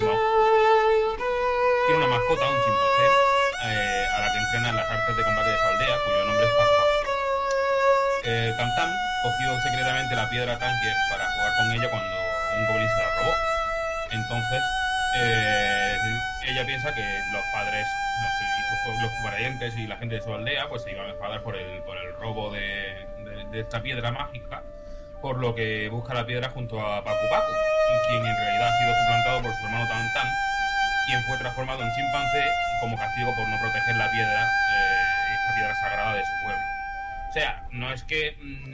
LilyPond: \new Staff \with { instrumentName = "violin" } { \time 4/4 \tempo 4 = 51 a'4 b'4 cis''4 fis''4 | e''4 d''4 cis''4 fis''4~ | fis''4 g''8 fis''8 e''2 | fis''2 g''2~ |
g''4 d''2.~ | d''2. dis''4 | f''4 g''2 f''4 | g''1 | }